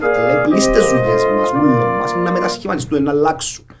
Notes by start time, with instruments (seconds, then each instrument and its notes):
0.00 tuba A#3, trombone G#4, horn D5, trumpet F5
0.50 tuba C4, trombone G4, horn C5, trumpet D#5
0.79 tuba A#3
1.02 tuba A3, trombone F4
1.54 tuba A#3, horn A#4, trumpet D5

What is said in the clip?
Αλλά οι πλήστες δουλειές μας, ούλων μας, είναι να μετασχηματιστούν, είναι να αλλάξουν.